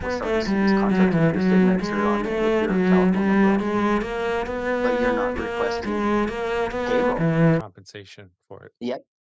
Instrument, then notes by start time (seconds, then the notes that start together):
cello
0.01 B3
0.23 A3
0.46 G3
0.90 F#3
1.12 E3
1.34 F#3
1.80 G#3
2.24 A3
2.69 F#3
3.14 G3
3.59 G#3
4.01 A#3
4.46 B3
5.38 A#3
5.85 G#3
6.28 A#3
6.71 B3
7.18 E3